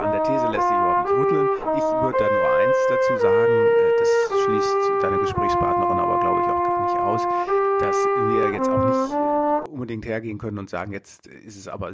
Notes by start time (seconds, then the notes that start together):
0.00 D#4
0.55 F4
1.05 G4
1.64 D#4
2.12 C5
3.19 A#4
4.30 G4
5.34 F4
7.47 G4
8.56 C4
9.08 D4